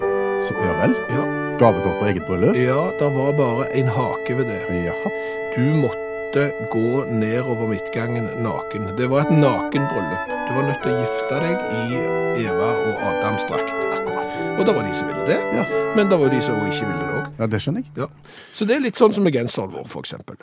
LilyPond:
<<
  \new Staff \with { instrumentName = "trumpet" } { \time 4/4 \tempo 4 = 111 d''2. g''4 | e''1~ | e''1~ | e''1~ |
e''4 fis''4 a''4 gis''4 | fis''2 e''4 fis''4 | g''4 e''4 fis''2 | e''2 fis''2 | }
  \new Staff \with { instrumentName = "horn" } { \time 4/4 g'4 a'4 g'8 fis'8 b'4 | a'1~ | a'1~ | a'1~ |
a'2. b'4 | cis''4 b'8 a'8 g'4 a'4 | b'4 a'4. g'8 a'8 fis'8 | b'4 a'2. | }
  \new Staff \with { instrumentName = "trombone" } { \time 4/4 b4 a4 d'2 | cis'1~ | cis'1~ | cis'1~ |
cis'4 d'4 e'4 d'4 | e'4 dis'4 b4 cis'4 | d'4 cis'4 d'2~ | d'4 cis'4 d'4 cis'4 | }
  \new Staff \with { instrumentName = "tuba" } { \time 4/4 g4 fis4 d4 g4 | a1~ | a1~ | a1~ |
a4 d'4 cis'4 b4 | a4 b4 e4 a4 | b4 a8 g8 fis8 e8 d4 | g4 a4 d2 | }
>>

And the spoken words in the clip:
Ja vel? Ja, Gavekort på eget bryllup? ja det var bare en hake ved det. Jaha. Du måtte gå nedover midtgangen naken. Det var et nakenbryllup. Du var nødt til å gifte deg i Eva og Adams drakt. Akkurat. Og det var de som ville det, Ja. men det var de som ikke ville det òg. Ja, det skjønner jeg. Ja. Så det er litt sånn som med genseren vår, eksempel.